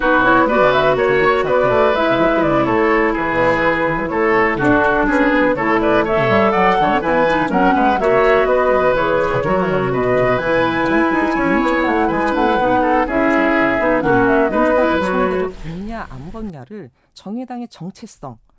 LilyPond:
<<
  \new Staff \with { instrumentName = "flute" } { \time 4/4 \tempo 4 = 124 b'8 cis''8 d''8 e''8 cis''4 d''4 | e''4 d''8 cis''4 b'4.~ | b'8 cis''4 a'4 b'4 cis''8 | d''8 e''4 fis''4 gis''4 fis''8~ |
fis''8 e''4 dis''4 cis''4.~ | cis''8 dis''4 gis''2~ gis''8~ | gis''8 fis''8 gis''8 fis''4. e''4~ | e''4 fis''8 e''8 dis''4 cis''4 | }
  \new Staff \with { instrumentName = "oboe" } { \time 4/4 fis'4 b'4 cis''4 b'4~ | b'4. a'4 gis'4.~ | gis'8 a'4 fis'4 gis'4 a'8 | b'8 cis''4 d''8 cis''8 b'4 ais'8 |
b'8 cis''4 b'2 ais'8~ | ais'8 b'2. cis''8~ | cis''4 b'4. a'8 gis'4~ | gis'4 fis'4 b'2 | }
  \new Staff \with { instrumentName = "clarinet" } { \time 4/4 dis'8 e'8 fis'2. | e'1~ | e'4. d'2 e'8~ | e'8 a'2 e'8 dis'8 cis'8~ |
cis'8 fis'2 gis'4 fis'8~ | fis'4. e'2~ e'8~ | e'2 dis'4 e'4~ | e'8 dis'8 cis'4 dis'8 e'8 fis'4 | }
  \new Staff \with { instrumentName = "bassoon" } { \time 4/4 b2 ais4 b8 a8 | gis4. a4 e4.~ | e8 a4 d'4 cis'8 b8 a8~ | a4 g8 fis8 d8 e4 fis8 |
gis8 ais4 b4 e4 fis8~ | fis8 b,4 e4 e'8 dis'8 cis'8 | b8 a8 gis8 a8 b4 cis'4~ | cis'8 b8 ais4 b4 fis4 | }
>>